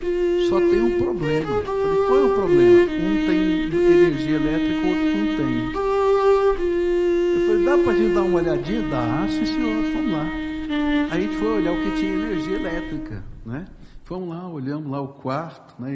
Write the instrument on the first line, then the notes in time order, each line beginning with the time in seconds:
viola
0.02 F4
1.22 A#4
1.43 G#4
1.66 G4
2.46 F4
2.87 D#4
3.72 F4
4.11 D#4
5.73 G4
6.58 F4
8.64 D#4
10.69 D4
11.08 D#4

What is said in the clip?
Só tem um problema. falei, qual é o problema? Um tem energia elétrica, o outro não tem. Eu falei, dá para a gente dar uma olhadinha? Dá, sim senhor, vamos lá. Aí a gente foi olhar o que tinha energia elétrica, né? Fomos lá, olhamos lá o quarto, né?